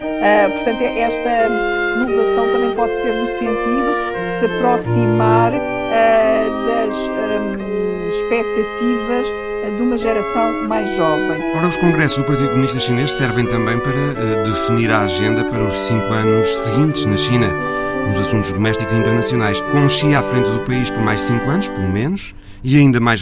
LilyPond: <<
  \new Staff \with { instrumentName = "oboe" } { \time 4/4 \tempo 4 = 87 g''2 f''4 dis''4 | c''4 d''4 c''4 ais'4 | g''4 dis''4 c''4 dis''4~ | dis''2~ dis''8 e''4 fis''8~ |
fis''8 gis''4 e''4 fis''4 d''8~ | d''8 e''4 fis''4 e''4.~ | e''8 d''2~ d''8 c''4 | d''4 b'4 g'2 | }
  \new Staff \with { instrumentName = "viola" } { \time 4/4 ais'4 c''2 ais'4 | c''4. ais'4 a'8 f'4 | g'2. c''4~ | c''2~ c''8 cis''4 b'8~ |
b'4. cis''2~ cis''8 | b'8 a'8 g'8 fis'4 b'4 a'8 | g'8 fis'4 g'4. a'4~ | a'8 fis'8 g'4 d'2 | }
  \new Staff \with { instrumentName = "horn" } { \time 4/4 dis'2 f'4 g'4 | f'2~ f'8 dis'8 d'4~ | d'4 dis'2 gis'4~ | gis'2.~ gis'8 fis'8~ |
fis'8 e'8 fis'8 gis'4 fis'4.~ | fis'8 e'4 d'2 cis'8~ | cis'8 d'2~ d'8 e'4 | d'2 b2 | }
  \new Staff \with { instrumentName = "tuba" } { \time 4/4 dis'8 d'8 c'8 ais8 gis4 g4 | a4 ais4 f4 ais,4 | b4 c'2 gis4~ | gis2~ gis8 cis'8 dis'8 e'8 |
dis'8 e'8 dis'8 cis'8 b8 ais4 b8~ | b8 cis'4 d'4 g4 a8~ | a8 d4 b8 c'8 b8 a8 g8 | fis8 d8 g2. | }
>>